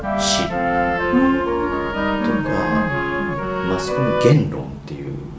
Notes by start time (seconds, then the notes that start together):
0.00 G3 A#3 G4 E5
0.48 F3 C4 A4 F5
0.97 F4 C5
1.44 A#3 A#4 C#5
1.70 G#3
1.92 G3 D#4 D#5
2.18 C#5
2.41 G#3 G#4 C5
2.87 C#3 F4 C#5
3.37 F#3 F#4 A#4
3.86 B3 B4 D5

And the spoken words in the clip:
史、うんとか、マスコミ言論っていう